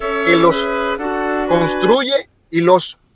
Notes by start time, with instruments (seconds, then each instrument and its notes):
0.00 bassoon C#4, clarinet A4, oboe C#5, flute E5
0.49 clarinet G#4, oboe B4
0.97 bassoon D4, clarinet F#4, oboe A4, flute F#5
1.47 oboe B4, flute G#5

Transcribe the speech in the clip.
que los construye y los